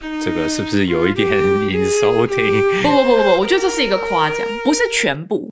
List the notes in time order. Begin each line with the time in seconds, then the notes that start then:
0.01 D#4
0.87 F4
1.15 G4
1.72 G#4
2.28 G4
2.84 C5
3.39 A#4